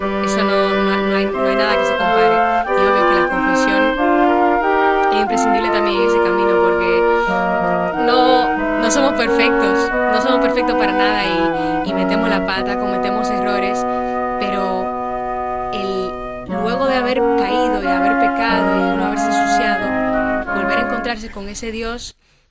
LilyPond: <<
  \new Staff \with { instrumentName = "flute" } { \time 4/4 \tempo 4 = 91 d''2 e''4 f''4 | g''2 f''4 g''4 | f''8 dis''8 d''2 dis''4 | fis''4 e''4 cis''4 dis''8 e''8 |
fis''4 gis''8 fis''8 e''4 dis''4~ | dis''1~ | dis''4 cis''4 fis''4 f''4 | dis''8 f''16 fis''16 f''4 dis''4 cis''4 | }
  \new Staff \with { instrumentName = "oboe" } { \time 4/4 b'2 c''2 | d''4 c''4. ais'4. | a'4 ais'2.~ | ais'4 b'4 fis'2 |
b'2 ais'4 fis'4~ | fis'1~ | fis'2. f'4 | ais'4 gis'4. fis'8 f'4 | }
  \new Staff \with { instrumentName = "clarinet" } { \time 4/4 g'2. a'4 | g'8 f'8 dis'4 f'4 g'4 | c'8 f'2~ f'8 ais4 | dis'2 cis'4 b8 cis'8 |
dis'4 e'8 dis'8 cis'4 b4~ | b1~ | b4 ais8 b8 cis'8 dis'8 cis'4~ | cis'2 c'4 gis4 | }
  \new Staff \with { instrumentName = "bassoon" } { \time 4/4 g2 c'8 b8 a4 | b4 c'4 d'4 dis'4 | f'4 ais2 fis8 f8 | dis4 gis4 ais4 b4~ |
b4 e4 fis4 b,4~ | b,1~ | b,4 fis8 gis8 ais8 b8 cis'4 | fis4 gis4 gis,4 cis4 | }
>>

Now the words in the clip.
eso no, no, no, hay, no hay nada que se compare. Y obvio que la confesión es imprescindible también en ese camino, porque no, no somos perfectos, no somos perfectos para nada y, y metemos la pata, cometemos errores, pero el luego de haber caído y haber pecado y uno haberse ensuciado, volver a encontrarse con ese Dios